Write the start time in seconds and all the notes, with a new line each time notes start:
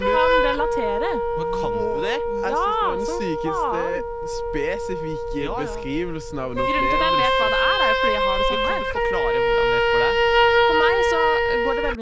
0.00 B4
0.57 A#4
6.55 C5
8.93 A#4